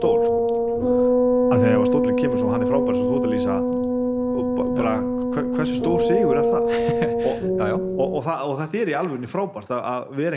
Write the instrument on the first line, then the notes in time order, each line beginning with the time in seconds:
tuba
0.00 A#3
0.80 B3
5.81 A#3
7.41 F#3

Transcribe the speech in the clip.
stól sko. að þegar stólinn kemur svo hann er frábært svo þú ert að lýsa bara hver, hversu stór sigur er það? Og já, já, og, og, það, og þetta er í alvegni frábært að, að vera